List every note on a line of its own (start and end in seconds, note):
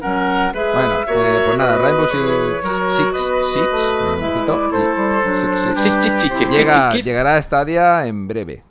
0.00 0.52 F#3
0.00 0.52 C#4
0.00 0.53 A#4
0.00 0.53 F#5
0.52 1.04 G#3
0.52 1.06 G#4
0.52 1.05 B4
0.52 1.58 E5
1.06 1.57 A#3
1.06 2.08 F#4
1.06 1.58 C#5
1.57 2.09 B3
1.57 2.63 B4
1.57 2.09 D#5
2.08 2.62 E3
2.08 2.61 G#4
2.08 3.12 C#5
2.62 3.14 F#3
2.62 4.18 F#4
2.62 3.12 A#4
3.12 3.68 B3
3.12 4.69 B4
3.12 4.17 D#5
3.70 4.18 A3
4.18 4.70 G#3
4.18 5.22 E4
4.18 4.46 E5
4.46 4.72 D5
4.70 4.96 A3
4.70 5.74 A4
4.70 5.74 C5
4.96 5.22 G3
5.22 5.75 F#3
5.22 6.26 D4
5.74 6.27 G3
5.74 6.79 G4
5.74 6.27 B4
6.27 6.79 C3
6.27 6.82 E4
6.27 6.81 C5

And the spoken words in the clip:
Bueno, eh, pues nada, Rainbow Six, Six Siege, vaya nombrecito, y Six Siege. Llega, llegará a Stadia en breve.